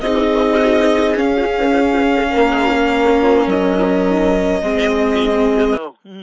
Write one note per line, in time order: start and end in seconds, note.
0.00 1.16 C4
0.00 1.15 D#4
0.00 2.31 G#4
0.00 1.15 D#5
1.15 4.61 C#4
1.15 2.32 C#4
1.15 3.49 F5
2.31 3.46 A#3
2.31 4.61 A#4
3.46 4.61 F#3
3.46 5.77 D#5
4.62 5.77 G#3
4.62 5.77 C4
4.62 5.77 G#4